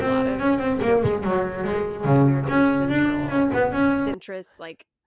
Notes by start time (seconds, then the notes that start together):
0.00 C4
0.39 C#4
0.58 C4
0.81 A#3
1.02 G#3
1.23 F#3
1.64 G#3
2.04 C#3
2.49 C#4
2.89 D4
3.29 C#4
3.53 B3
3.72 C#4